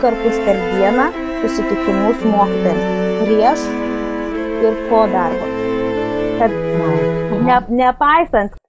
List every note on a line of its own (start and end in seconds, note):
0.00 0.54 A3
0.00 0.57 C4
0.00 1.10 F5
0.07 1.14 A4
0.56 1.09 B3
0.56 1.11 B3
1.09 2.16 C4
1.09 3.24 C4
1.09 2.19 E4
1.09 2.18 E5
2.19 3.26 F#3
2.19 3.26 A4
2.19 4.34 D5
3.24 4.33 G#3
3.24 4.30 B3
3.24 5.36 E4
4.30 4.84 A3
4.30 5.42 A3
4.30 6.46 C5
4.87 5.41 B3
5.36 5.94 C4
5.36 6.44 A4
5.42 6.50 A2
5.94 6.47 D4
6.46 7.58 E3
6.46 7.54 E4
6.46 7.53 G#4
6.46 7.54 B4